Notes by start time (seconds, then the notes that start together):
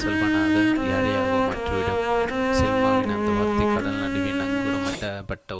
0.00 D#4
0.76 C4
1.53 A#3
2.29 C4
3.04 G#3
3.80 C#4